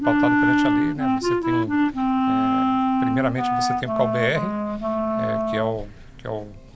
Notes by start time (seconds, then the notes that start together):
0.00 D4
0.96 C4
1.21 F4
1.41 E4
1.66 D4
1.93 C4
3.34 B3
3.84 A3
4.31 G#3
4.79 A3